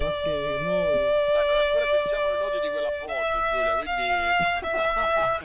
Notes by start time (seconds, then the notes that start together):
0.00 D5
3.08 E5
3.85 F5
4.63 E5